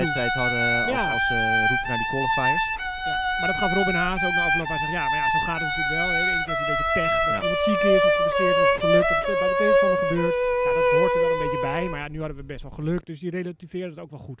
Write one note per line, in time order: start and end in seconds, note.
0.00 0.92 F#5
0.94 1.84 G5
1.84 2.77 A5
2.78 4.15 F#5
4.15 4.62 G5
4.64 5.54 A5
5.54 6.47 F#5
6.47 7.40 E5
7.41 8.31 D5
8.31 8.77 C#5
8.80 9.02 D5
9.02 9.23 E5
9.23 10.15 C#5
10.15 12.00 B4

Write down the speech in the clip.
wedstrijd hadden als, Ja. als eh, route naar die qualifiers. Ja, maar dat gaf Robin Haas ook na afloop. Hij zegt, ja, maar ja, zo gaat het natuurlijk wel. De ene keer heb je een beetje pech dat Ja. iemand ziek is of geblesseerd is of geluk dat het bij de tegenstander gebeurt. Ja, dat hoort er wel een beetje bij. Maar ja, nu hadden we best wel geluk, dus die relativeerde het ook wel goed,